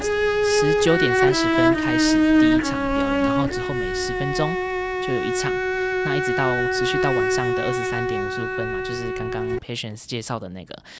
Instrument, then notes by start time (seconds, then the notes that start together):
cello
0.00 G#4
0.85 F#4
1.30 E4
1.73 D#4
2.61 C#4
3.49 F#4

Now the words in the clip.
十九点三十分开始第一场表演，然后之后每十分钟就有一场，那一直到持续到晚上的二十三点五十五分嘛，就是刚刚 Patience 介绍的那个。